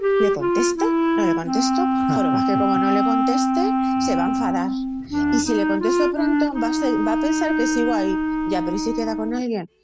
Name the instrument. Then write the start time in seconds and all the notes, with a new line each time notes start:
clarinet
0.00 G4
0.38 F4
0.75 E4
1.43 C4
5.10 D4
5.43 D#4
5.79 F4
6.13 D4
6.52 D#4